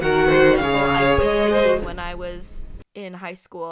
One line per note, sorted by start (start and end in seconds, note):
0.00 0.59 D#3
0.00 0.61 F#4
0.00 0.27 A#4
0.00 0.57 F#5
0.27 0.57 C5
0.57 1.19 C#3
0.57 1.50 C#5
0.57 1.17 F5
0.63 1.64 G#4
1.22 1.81 G#3
1.22 1.82 D#5
1.50 1.80 C5
1.64 1.79 F#4